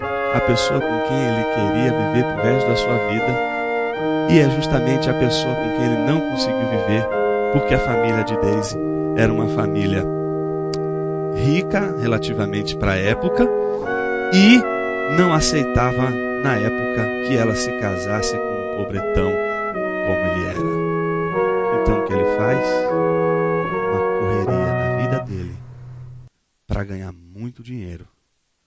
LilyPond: <<
  \new Staff \with { instrumentName = "trumpet" } { \time 4/4 \tempo 4 = 76 f''4 g''2 f''4~ | f''4 g''2.~ | g''4 f''4. dis''4.~ | dis''1~ |
dis''4. fis''4 e''4 dis''8~ | dis''1 | e''4 dis''4 cis''2 | b'4 cis''2 dis''4 | }
  \new Staff \with { instrumentName = "horn" } { \time 4/4 cis''8 c''8 ais'2 c''4 | ais'1 | c''2 ais'4 g'4~ | g'1~ |
g'8 gis'4 fis'2~ fis'8~ | fis'1 | gis'4 dis'4 gis'4 fis'8 e'8 | dis'4 gis'4 fis'2 | }
  \new Staff \with { instrumentName = "trombone" } { \time 4/4 gis'4 dis'2. | d'4 dis'2.~ | dis'2 d'4 ais4~ | ais1~ |
ais8 b4 cis'2 b8~ | b1~ | b2. ais4 | b2 ais4 fis4 | }
  \new Staff \with { instrumentName = "tuba" } { \time 4/4 cis'4 dis'4 dis4 gis4 | ais4 dis2 dis'8 d'8 | c'8 ais8 gis4 ais4 dis4~ | dis1~ |
dis8 gis4 ais2 b8~ | b2. ais4 | gis4 fis4 e4 fis4 | gis8 fis8 e4 fis4 b,4 | }
>>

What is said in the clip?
a pessoa com quem ele queria viver para o resto da sua vida, e é justamente a pessoa com quem ele não conseguiu viver, porque a família de Daisy era uma família rica relativamente para a época e não aceitava na época que ela se casasse com um pobretão como ele era. Então o que ele faz? Uma correria na vida dele para ganhar muito dinheiro,